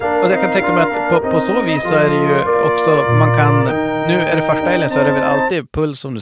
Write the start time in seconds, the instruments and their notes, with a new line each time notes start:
0.00 tuba A#3, trombone D4, horn A#4, trumpet F5
0.29 tuba C4, trombone D#4
0.61 tuba D4, trombone F4
0.91 tuba A#3, trombone D4
1.22 tuba C4, trombone D#4, trumpet D#5
1.83 tuba F3, trombone F4, horn A4
2.44 tuba A#3, horn A#4, trumpet D5
3.06 tuba A#2
3.66 tuba D#3, trombone D#4, trumpet G5
4.28 tuba D#4
4.60 tuba D4
4.88 tuba C4, horn C5, trumpet A5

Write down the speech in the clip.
Och jag kan tänka mig att på, på så vis så är det ju också, man kan, nu är det första älgen så är det väl alltid puls som du